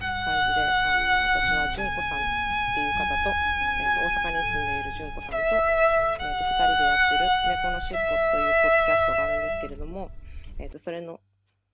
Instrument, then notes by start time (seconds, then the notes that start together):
violin
0.00 F#5
1.78 G#5
5.31 E5
6.18 F#5
7.92 E5